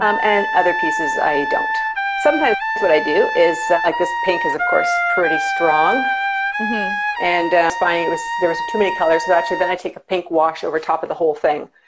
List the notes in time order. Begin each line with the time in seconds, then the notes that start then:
0.00 A5
1.95 G5
2.60 A5
3.91 A#5
4.58 F5
5.23 G5
6.52 G#5
7.15 A#5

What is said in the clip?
um, and other pieces I don't. Sometimes what I do is uh, like this pink is of course pretty strong, hmm and uh, finding it was there was too many colors. So actually, then I take a pink wash over top of the whole thing.